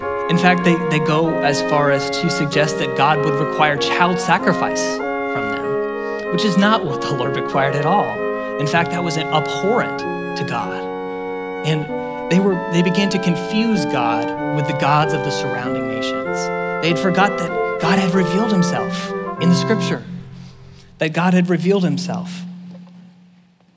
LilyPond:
<<
  \new Staff \with { instrumentName = "trumpet" } { \time 4/4 \tempo 4 = 96 cis''2 dis''4 f''4 | dis''2 cis''4 dis''4 | f''4 dis''2 cis''4 | dis''2 f''2 |
gis''4 fis''2. | a''4 g''2 fis''4 | g''4 e''4 f''4 e''4 | f''8 e''8 d''2 c''4 | }
  \new Staff \with { instrumentName = "horn" } { \time 4/4 gis'4 ais'4 gis'2 | ais'4 gis'8 fis'8 f'8 ais'8 gis'4~ | gis'4. ais'8 gis'8 fis'8 f'4 | ais'4 gis'2.~ |
gis'4 ais'2 b'4 | a'2~ a'8 ais'8 c''4 | b'4 c''2.~ | c''2~ c''8 b'8 g'4 | }
  \new Staff \with { instrumentName = "trombone" } { \time 4/4 f'2 dis'4 cis'4~ | cis'4 c'4 cis'8 fis'8 f'8 dis'8 | cis'2 c'4 cis'4~ | cis'4 c'4 cis'2~ |
cis'2. d'4 | e'2 d'2~ | d'4 g'4 a'4 g'4 | f'8 g'8 a'4 g'8. f'16 e'4 | }
  \new Staff \with { instrumentName = "tuba" } { \time 4/4 cis'8 c'8 ais4 c'4 cis'4 | g4 gis4 ais4 c'4 | cis'4 gis2 ais8 gis8 | fis4 gis4 cis2 |
f4 fis2 b4 | cis'2 d'4 d4 | g4 c'4 f4 c'8 b8 | a8 g8 f4 g4 c4 | }
>>